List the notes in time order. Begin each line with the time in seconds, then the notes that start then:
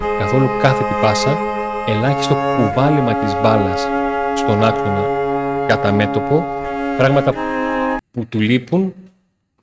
0.00 G#3 G#4 C5 D#5
2.05 C#3 C#5 F5
2.74 C#4 G#4
4.58 C#3
6.64 C#4
7.32 C4 D#4 G#5